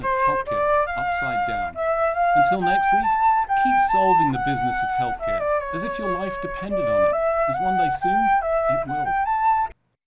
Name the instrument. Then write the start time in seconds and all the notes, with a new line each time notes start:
flute
0.02 C5
0.45 D5
0.86 F5
1.74 E5
2.13 F5
2.61 G5
3.02 A5
3.48 G5
3.88 A5
4.32 F#5
5.19 E5
5.39 D5
5.59 C#5
6.69 D5
7.12 E5
7.54 F#5
8.01 G5
8.41 E5
8.87 F#5
9.05 G5
9.25 A5